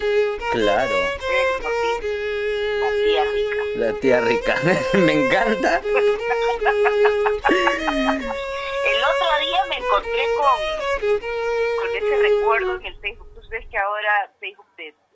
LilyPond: \new Staff \with { instrumentName = "violin" } { \time 4/4 \tempo 4 = 150 gis'4 ais'8 c''8 cis''4 c''4 | ais'4 gis'2.~ | gis'2 ais'4 c''4~ | c''2~ c''8 gis'4 ais'8~ |
ais'8 gis'2 cis''4 dis''8~ | dis''8 cis''2.~ cis''8~ | cis''8 b'8 ais'4 dis''4 cis''8 gis'8 | ais'2 gis'4. fis'8 | }